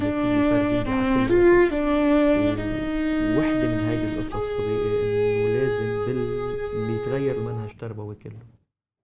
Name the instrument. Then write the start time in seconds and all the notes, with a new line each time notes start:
viola
0.00 D4
0.85 C4
1.28 F4
1.70 D4
2.57 D#4
4.31 G#4